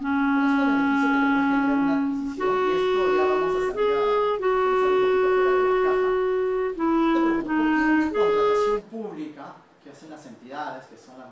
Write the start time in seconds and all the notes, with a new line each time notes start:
0.00 C#4
2.37 F#4
3.73 G#4
4.39 F#4
6.75 E4
7.44 D#4
8.11 G#4